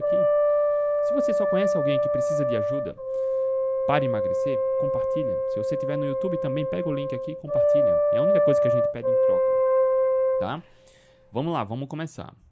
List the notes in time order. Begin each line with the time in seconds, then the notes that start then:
0.00 D5
2.96 C5
7.47 D5
9.01 C5